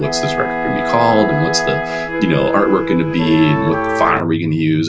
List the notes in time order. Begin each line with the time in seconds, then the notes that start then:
0.00 E3 B3 G#4 E5
2.09 E4 B4
3.17 A3 A4 C#5
3.71 G4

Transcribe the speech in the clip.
What's this record gonna be called? And what's the you know artwork gonna be? And what font are we gonna use?